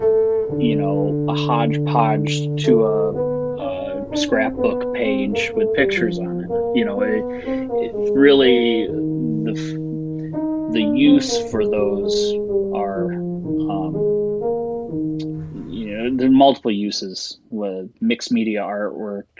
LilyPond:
\new Staff \with { instrumentName = "tuba" } { \time 4/4 \tempo 4 = 125 a4 d2.~ | d4. a4 b4 cis'8~ | cis'8 d'8 c'8 b4 c'8 ais8 a8 | g8 f4 ais4 b4 c'8 |
ais8 gis4 ais4 dis4.~ | dis4. dis'4 d'8 c'8 ais8 | gis8 g8 gis4 g4 f4 | dis4 gis4 ais4 dis4 | }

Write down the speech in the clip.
you know, a hodgepodge to a, a scrapbook page with pictures on it. You know, it, it really the the use for those are um, you know there are multiple uses with mixed media artwork.